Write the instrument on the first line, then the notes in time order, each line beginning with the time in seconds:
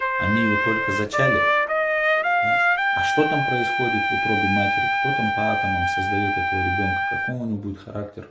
trumpet
0.00 C5
1.12 D5
1.68 D#5
2.23 F5
2.77 G5